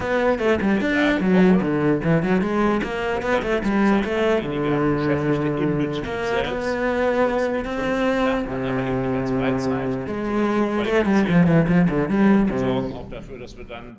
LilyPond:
\new Staff \with { instrumentName = "cello" } { \time 4/4 \tempo 4 = 149 b4 a8 g8 d'4 fis4 | d4 e8 fis8 gis4 ais4 | b8 a8 g4 a4 d4~ | d2. ais4 |
b2. c'4~ | c'4 c2.~ | c4 gis2 a8 g8 | f8 e8 f8 d8 g4 c4 | }